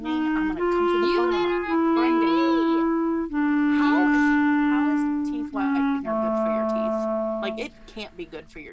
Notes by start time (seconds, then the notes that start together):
0.00 D#4
0.56 F4
1.65 E4
3.29 D4
5.50 C#4
6.02 A3